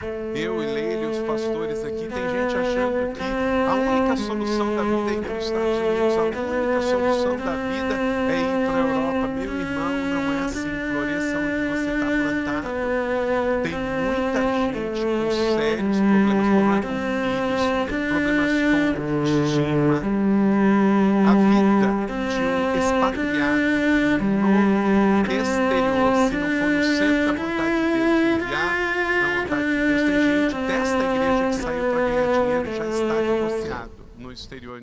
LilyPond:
\new Staff \with { instrumentName = "cello" } { \time 4/4 \tempo 4 = 57 a2 b4 c'4 | gis4 a4 b4 c'4~ | c'4 cis'4 d'2 | b4 c'4 a4 g4 |
c'4 d'4 d4 g4~ | g4 c'4 d'4 g4 | c'4 d'4 e'4 f'4 | d'4 c'4 b4 a4 | }